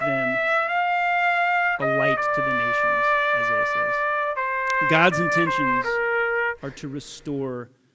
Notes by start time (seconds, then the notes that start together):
0.00 E5
0.68 F5
1.81 D#5
2.17 D5
4.36 C5
5.11 D5
5.46 C5
5.84 A#4